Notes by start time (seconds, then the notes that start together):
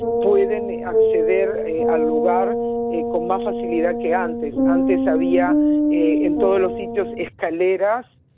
0.00 A#3
0.90 A3
1.78 A#3
4.55 C4
5.45 D4
6.36 A#3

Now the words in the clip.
pueden acceder al lugar eh, con más facilidad que antes. Antes había eh, en todos los sitios escaleras,